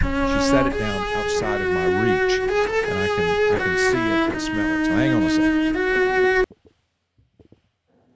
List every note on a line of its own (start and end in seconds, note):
0.02 0.71 C#4
0.71 1.42 G#4
1.43 2.48 F#4
2.48 2.66 G#4
2.67 2.84 A4
2.84 3.55 G#4
3.59 3.93 F#4
3.93 4.29 E4
4.33 5.74 D#4
5.74 6.44 F#4